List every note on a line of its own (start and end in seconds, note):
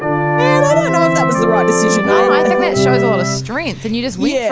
0.00 0.69 D3
0.00 0.84 D4
0.00 0.68 F4
0.00 0.68 D5
0.69 1.37 E3
0.69 1.35 E4
0.69 1.34 E5
0.84 2.03 C4
1.34 2.05 F3
1.34 2.04 A4
1.34 2.70 D5
2.04 2.73 G3
2.04 2.73 B3
2.04 3.41 G4
2.72 3.43 C3
2.72 3.41 G3
2.72 3.40 E5